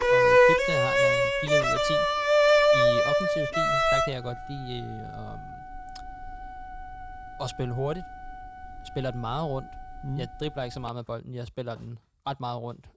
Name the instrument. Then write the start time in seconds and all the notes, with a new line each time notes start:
violin
0.01 B4
0.58 C#5
1.47 D5
1.63 E5
1.76 D5
3.52 E5
4.10 F#5